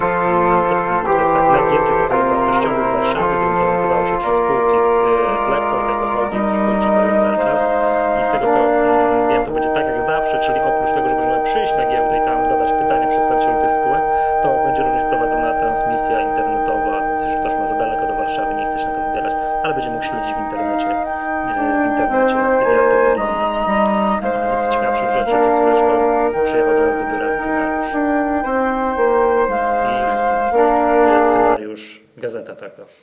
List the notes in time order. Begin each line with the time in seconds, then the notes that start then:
0.00 F3 F4 A4 C5
1.05 E3 G4
1.56 A4
2.09 C3 F4 A#4
2.64 E4
3.15 F3 F4 A4
4.21 A#3 A#4 D5
5.27 G#3
6.31 G3 D#4 D#5
7.36 G#3 C5 F5
8.40 A#3 D4 A#4
9.46 D#3 D#4 G5
20.02 D#4
20.53 F5
21.04 G5
21.56 D4
22.08 C4 C5
22.62 A#3 G#5
23.14 G#3 D#5 A#5
23.66 G3
24.20 G#3 C5 F5
25.25 A#3 D4 A#4
26.32 D#3 D#4 G5
27.37 D#4
27.92 D4
28.42 C4 C5
28.96 A#3
29.48 G#3 F5
30.50 A#3 D4 A#4
31.06 G#4